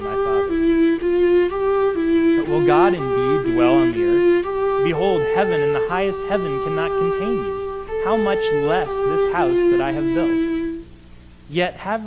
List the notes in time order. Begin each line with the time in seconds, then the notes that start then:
0.00 G4
0.49 E4
1.01 F4
1.50 G4
1.94 E4
2.46 F4
2.98 G4
3.44 E4
3.94 F4
4.43 G4
4.92 A4
5.89 G4
7.88 A4
8.85 G4
9.36 F4
9.85 E4